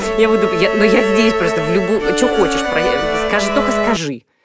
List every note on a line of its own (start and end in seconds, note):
0.00 2.00 A3
0.00 2.63 A4
0.00 1.99 C#5
0.00 1.98 E5
1.99 2.33 D4
1.99 3.96 D5
1.99 3.32 F#5
2.33 2.65 C#4
2.63 2.98 B3
2.63 3.95 B4
3.01 3.31 A3
3.31 3.96 G#3
3.31 3.96 E5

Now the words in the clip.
Я буду, я, но я здесь просто в любую... Что хочешь, про, скажи, только скажи.